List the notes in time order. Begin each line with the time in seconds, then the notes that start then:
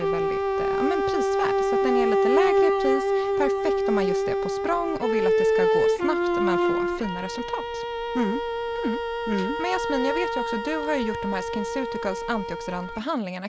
0.00 G4
5.00 A4
5.99 F4
7.01 A#4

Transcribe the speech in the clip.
är väldigt eh, men prisvärd. Så att den är lite lägre i pris. Perfekt om man just är på språng och vill att det ska gå snabbt men få fina resultat. Mm. Mm. Mm. Men Jasmin, jag vet ju också, du har ju gjort de här SkinCeuticals antioxidantbehandlingarna.